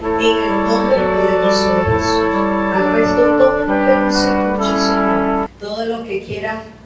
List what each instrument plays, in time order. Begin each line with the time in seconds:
0.00 bassoon A3, clarinet E4, oboe A4, flute C#5
0.48 bassoon G3
0.94 bassoon F#3, clarinet F#4, flute D5
1.40 bassoon G3
1.83 bassoon A3, clarinet E4, flute C#5
2.32 bassoon G3
2.73 bassoon F#3, clarinet D4, flute D5
3.20 bassoon D3
3.66 bassoon G3, oboe G4, flute B4
4.13 oboe F#4
4.57 clarinet C#4, oboe E4, flute A4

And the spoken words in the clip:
en el nombre poderoso de Jesús. Al resto, todo lo que no sea tuyo, Señor, todo lo que quiera